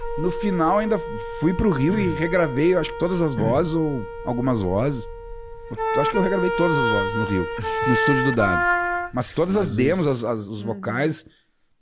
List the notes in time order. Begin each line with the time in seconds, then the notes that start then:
0.00 A#4
5.76 A4
6.13 A#4
7.62 A4
8.37 F4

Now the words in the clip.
No final, ainda fui pro Rio e regravei, eu acho que todas as vozes, ou algumas vozes. Eu acho que eu regravei todas as vozes no Rio, no estúdio do Dado. Mas todas as demos, as, as- os vocais.